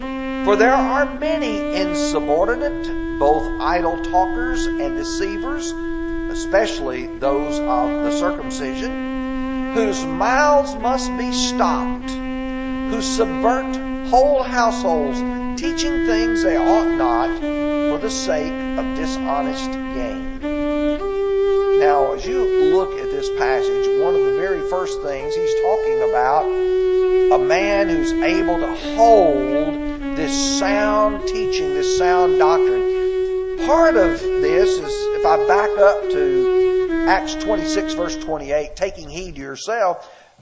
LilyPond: \new Staff \with { instrumentName = "viola" } { \time 4/4 \tempo 4 = 50 c'4 d'4 e'2~ | e'2 d'4 c'4~ | c'4 b4 c'2 | b4 e'4. d'8 c'4~ |
c'4 d'8 g'4 fis'8 g'4~ | g'4 a'4 fis'4 e'4 | d'4 cis'4 fis'2 | e'8 fis'8 gis'4 fis'8. e'16 dis'4 | }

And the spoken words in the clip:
For there are many insubordinate, both idle talkers and deceivers, especially those of the circumcision, whose mouths must be stopped, who subvert whole households, teaching things they ought not for the sake of dishonest gain. Now, as you look at this passage, one of the very first things he's talking about a man who's able to hold this sound teaching, this sound doctrine. Part of this is, if I back up to Acts 26, verse 28, taking heed to yourself,